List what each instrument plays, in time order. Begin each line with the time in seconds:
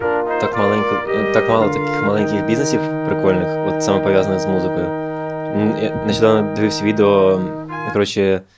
0.00 tuba A#3, trombone D4, horn F4, trumpet A#4
0.26 trombone D#4, trumpet C5
0.52 trombone F4, horn A#4, trumpet D5
1.05 tuba G3, trombone G4, trumpet D#5
1.57 tuba D3, trombone F4, trumpet F5
2.12 tuba D#3, trombone D#4, trumpet G5
7.68 trombone F4, trumpet G#5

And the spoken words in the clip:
так маленько, е, так мало таких маленьких бізнесів прикольних, от саме пов'язаних з музикою. Я нещодавно дивився відео. Коротше,